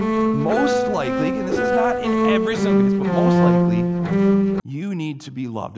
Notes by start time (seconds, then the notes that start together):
0.00 A3
0.54 B3
1.00 C4
1.55 B3
2.04 A3
2.56 G3
3.05 F3
4.09 G3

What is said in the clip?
Most likely, and this is not in every single case, but most likely, you need to be loved.